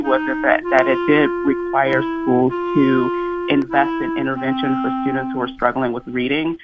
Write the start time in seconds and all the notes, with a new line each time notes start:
0.00 D#4
0.61 F4
1.82 E4
2.47 F4
3.66 E4
4.32 C4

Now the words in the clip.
with is that, that it did require schools to invest in intervention for students who are struggling with reading.